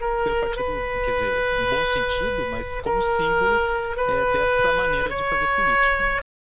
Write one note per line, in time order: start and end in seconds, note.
0.00 0.56 A#4
0.56 2.82 B4
2.85 3.96 A#4
3.96 5.09 B4
5.09 6.22 C#5